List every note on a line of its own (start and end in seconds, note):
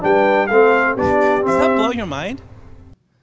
0.00 0.50 G3
0.00 0.48 D4
0.00 0.48 B4
0.00 0.46 G5
0.46 0.96 A3
0.46 0.97 C4
0.46 0.94 A4
0.46 0.94 F5
0.94 1.43 B3
0.94 1.41 D4
0.94 1.89 G4
0.94 1.45 D5
1.41 1.88 C4
1.41 1.91 C4
1.41 1.94 E5